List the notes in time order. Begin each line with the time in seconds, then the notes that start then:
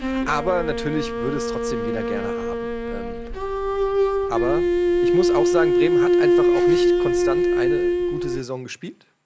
0.00 C4
0.26 A#3
3.34 G4
4.33 F4